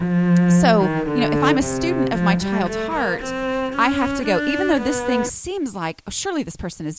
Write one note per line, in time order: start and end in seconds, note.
0.00 0.80 F3
0.80 1.06 D#3
1.06 1.59 D3
1.60 2.13 C3
2.13 2.40 F3
2.40 2.67 G3
2.67 2.91 A3
2.91 3.18 A#3
3.21 3.73 C4
3.73 4.23 C#4
4.23 4.76 D4
4.77 5.29 B3